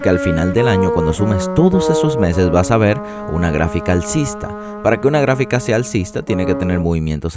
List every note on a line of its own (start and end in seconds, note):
0.00 0.56 C#4
0.56 1.13 A#3
1.17 1.70 F#3
1.70 2.27 D#3
2.30 2.84 C#3
2.84 6.26 G#3
6.26 6.83 C#3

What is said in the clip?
que al final del año, cuando sumes todos esos meses, vas a ver una gráfica alcista. Para que una gráfica sea alcista, tiene que tener movimientos